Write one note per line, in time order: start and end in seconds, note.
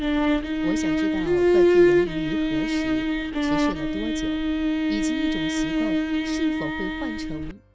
0.00 0.42 D4
0.42 1.25 D#4
1.25 2.06 F4
2.06 3.31 D#4
3.34 3.74 D4
3.74 7.49 D#4